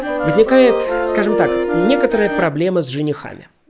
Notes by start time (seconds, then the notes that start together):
0.00 B3 D4 D5 G5
0.18 F5
0.44 C4 G4 C5 D#5
0.65 A#3
0.86 A3 F4 F5
1.07 D#5
1.25 A#3 A#4 D5
1.46 C4
1.66 D4 F5
2.09 D#4 G5
2.29 D4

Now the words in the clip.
возникает, скажем так, некоторая проблема с женихами.